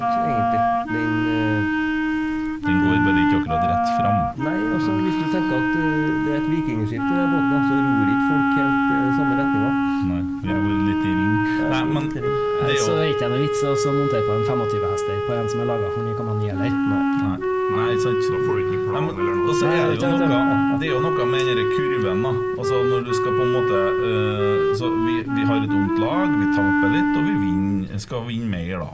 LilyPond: \new Staff \with { instrumentName = "clarinet" } { \time 4/4 \tempo 4 = 69 ais4 dis'2 d'4 | ais4 dis'2. | cis'1 | dis'2 gis'2~ |
gis'2. cis'4 | fis'2 f'4 cis'4 | fis'2 g'8 fis'4. | g'8 e'8 cis'8 d'16 e'16 d'2 | }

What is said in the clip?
ikke, egentlig. Den eh, Den går bare ikke akkurat rett fram. Nei, altså hvis du tenker at uh, det er et vikingskip, denne båten, så ror ikke folk helt uh, samme retninga. Nei, vi ror litt i ring. Nei, Nei, men ring. det er Så er det ikke noe vits å så montere på en 25 hester på en som er laga for 9,9 heller. Nei. Nei, Nei ikke sant? Da får du ikke Nei, plan men- eller noe. Og så Nei, er det jo noe Det er jo noe med den kurven, da. Altså når du skal på en måte uh, Så vi, vi har et ungt lag, vi taper litt, og vi vinner, skal vinne mer, da.